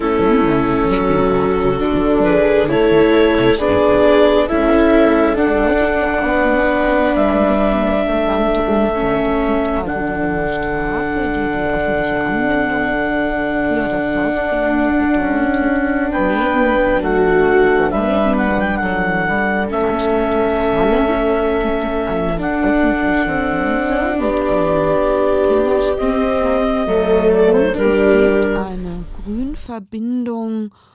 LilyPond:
<<
  \new Staff \with { instrumentName = "clarinet" } { \time 4/4 \tempo 4 = 67 a'2~ a'8 b'8 cis''4 | d''4 e''4 fis''2 | e''2. fis''4~ | fis''1~ |
fis''2 g''4 fis''4 | e''8 fis''16 g''16 fis''4 e''2~ | e''4 fis''2 d''4~ | d''4 dis''4. d''16 c''16 ais'4 | }
  \new Staff \with { instrumentName = "viola" } { \time 4/4 e'4 fis'4. gis'8 a'4 | gis'4 a'2 b'4~ | b'4 a'2.~ | a'1~ |
a'2 b'4 fis'4 | b'4 a'2.~ | a'2. g'4~ | g'2 a'4 g'4 | }
  \new Staff \with { instrumentName = "viola" } { \time 4/4 cis'2 d'4 e'4 | d'4 e'4 d'2~ | d'2 cis'4 d'4~ | d'1~ |
d'1~ | d'2 cis'2~ | cis'4 d'2.~ | d'4 c'4 a4 d'4 | }
  \new Staff \with { instrumentName = "bassoon" } { \time 4/4 a4 fis4 d4 a4 | b4 cis'4 d'4 b4 | g4 a2 d4~ | d1 |
d'4 cis'4 b4 a4 | g4 fis8 g8 a2~ | a4 d'4 c'4 b4~ | b4 c'4 fis4 g4 | }
>>